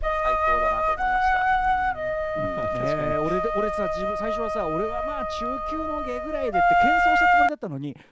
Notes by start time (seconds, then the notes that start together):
0.02 D#5
0.97 F#5
1.93 D#5
6.52 F5